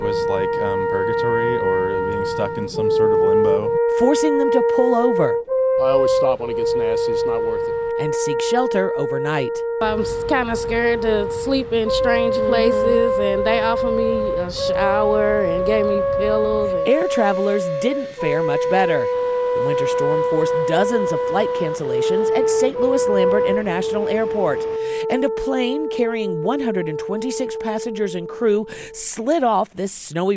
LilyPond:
\new Staff \with { instrumentName = "horn" } { \time 4/4 \tempo 4 = 66 ais'2. a'4 | ais'2 c''4 ais'4~ | ais'1~ | ais'4 c''2. |
cis''1 | b'1 | a'4 b'4 a'2~ | a'1 | }